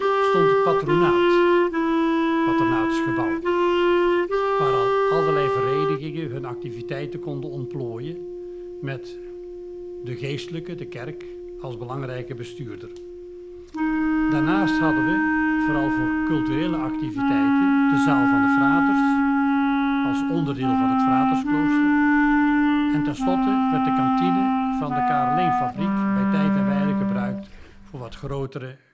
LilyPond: \new Staff \with { instrumentName = "clarinet" } { \time 4/4 \tempo 4 = 70 g'4 f'4 e'2 | f'4 g'2 f'4~ | f'1~ | f'1 |
dis'1 | cis'1 | c'4 d'2 c'4~ | c'4 b4 g2 | }